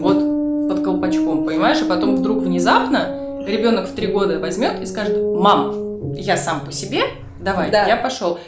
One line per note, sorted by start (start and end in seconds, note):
0.00 1.00 D4
1.03 2.02 D#4
2.02 2.99 C4
2.99 3.99 C#4
4.01 5.00 F#3
5.00 6.00 G#3
6.02 7.02 C#3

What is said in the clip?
вот под колпачком, понимаешь? А потом вдруг внезапно ребенок в три года возьмет и скажет, мам, я сам по себе, Давай, да. я пошел.